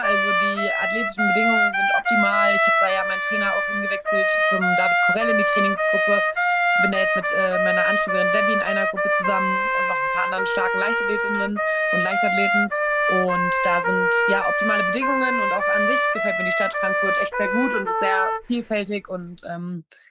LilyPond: \new Staff \with { instrumentName = "trumpet" } { \time 4/4 \tempo 4 = 104 d''4 e''4 f''4 g''8 f''8 | e''4 d''2 dis''4 | f''4 d''4 dis''4 f''4 | dis''8 d''8 dis''4 d''4 dis''8 d''8 |
c''2 ais'2 | dis''4 f''4 d''4 c''4 | ais'4 d''4 c''4 d''4 | e''4 d''4 b'4 a'4 | }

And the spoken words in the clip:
Also die athletischen Bedingungen sind optimal. Ich habe da ja meinen Trainer auch hingewechselt zum David Korell in die Trainingsgruppe. Bin da jetzt mit äh, meiner Anschieberin Debbie in einer Gruppe zusammen und noch ein paar anderen starken Leichtathletinnen und Leichtathleten. Und da sind ja optimale Bedingungen und auch an sich gefällt mir die Stadt Frankfurt echt sehr gut und sehr vielfältig und ähm,